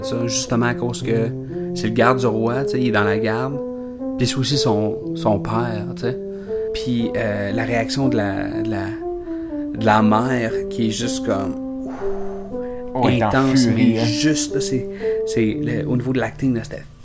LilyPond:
\new Staff \with { instrumentName = "tuba" } { \time 4/4 \tempo 4 = 120 c'4 f4 c4 f4 | g4 gis4 a4 b4 | c'4 a4 e4 f4 | g4 a4 b4 c'4 |
d'4 e'4 f'8 e'8 d'8 c'8 | b4 g4 c'2 | g4 b4 cis'2 | d'4 g4 a4 d4 | }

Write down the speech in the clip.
ça. Justement à cause que c'est le garde du roi, tu sais, il est dans la garde. Puis c'est aussi son, son père, tu sais. Puis euh, la réaction de la, de la, de la mère qui est juste comme intense, furie, mais hein. juste, là, c'est, au niveau de l'acting, c'était